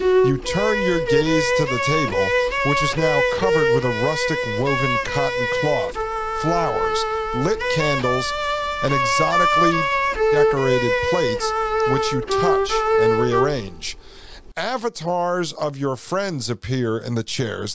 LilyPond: \new Staff \with { instrumentName = "viola" } { \time 4/4 \tempo 4 = 142 fis'4 b'4. ais'8 b'4 | cis''4 b'4 cis''4 b'4 | ais'4 b'2 cis''4 | b'2 a'2~ |
a'2 b'8 cis''8 d''4~ | d''4 cis''4 d''4 cis''4 | a'4 b'2 a'4~ | a'4 g'4 a'4. g'8 | }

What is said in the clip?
You turn your gaze to the table, which is now covered with a rustic woven cotton cloth, flowers, lit candles, and exotically decorated plates, which you touch and rearrange. Avatars of your friends appear in the chairs.